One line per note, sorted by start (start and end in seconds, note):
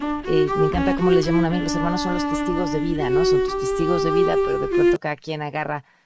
0.00 0.23 D4
0.24 0.47 F#4
0.47 0.72 G4
0.74 0.98 C#4
0.98 1.23 F#4
1.24 1.49 E4
1.50 2.99 D4
2.99 3.47 F#4
3.47 4.71 G4
4.71 4.96 F4